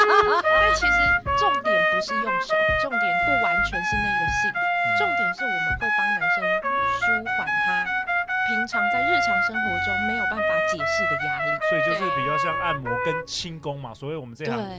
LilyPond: \new Staff \with { instrumentName = "trumpet" } { \time 4/4 \tempo 4 = 145 gis'4 dis''4 f''4 cis''4 | dis''4 cis''8 c''8 dis''4 f''4~ | f''4 gis''2 f''4~ | f''4 fis''4 gis''4 f''8 dis''8 |
cis''4 f''8 fis''8 gis''4 fis''8 f''8 | fis''4 f''2 fis''4~ | fis''4 dis''4 e''4 fis''8 e''8 | dis''4 cis''2 b'4 | }